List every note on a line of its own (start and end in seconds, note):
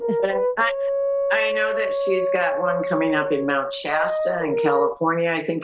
0.00 0.28 A#4
0.29 0.57 B4
0.57 3.87 C#5
3.87 4.39 D#5
4.39 4.94 A#4